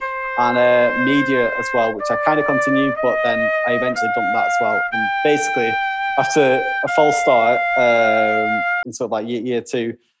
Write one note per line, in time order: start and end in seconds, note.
0.00 1.97 C5
1.99 2.96 D5
2.96 3.94 D#5
3.95 4.91 F5
4.91 6.86 G5
6.86 8.83 F5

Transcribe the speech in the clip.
And uh, media as well, which I kind of continued, but then I eventually dumped that as well. And basically, after a false start um, in sort of like year, year two,